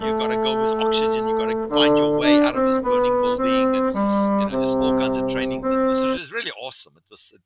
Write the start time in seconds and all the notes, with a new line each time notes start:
0.00 A3
1.69 D3
2.21 D4
2.54 C4
2.82 B3
3.37 C4
3.93 G3
4.49 C3
5.61 C4